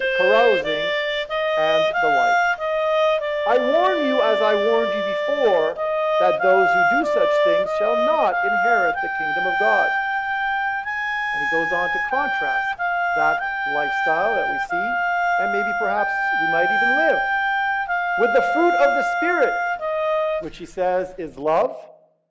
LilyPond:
\new Staff \with { instrumentName = "clarinet" } { \time 4/4 \tempo 4 = 94 c''4 d''4 dis''4 f''4 | dis''4 d''2.~ | d''4 dis''4 f''4 d''4 | dis''4 f''4 g''2~ |
g''4 gis''2 g''4 | f''4 g''2 f''4~ | f''4 g''2. | f''2. dis''4 | }